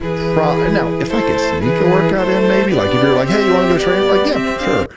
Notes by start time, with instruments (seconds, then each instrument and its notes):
0.00 cello E3, viola E4, violin G#4 B4
1.08 cello A3, violin A4 C5
1.60 cello E3, violin G#4 B4
2.15 cello A3, violin A4 C5
2.69 cello B3, viola D4, violin G4 D5
3.23 cello C4, viola C4, violin E5
3.77 viola G3, cello B3, violin D5
4.30 viola C4, cello C4, violin E5
4.58 viola D4, violin F5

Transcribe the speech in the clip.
Pro- now, if I could sneak a workout in, maybe like if you're like, hey, you want to go train? Like, yeah, sure.